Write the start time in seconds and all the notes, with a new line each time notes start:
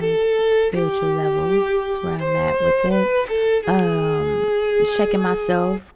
0.00 A4
0.74 G4
2.19 C5
2.90 B4
3.28 A4
3.62 G#4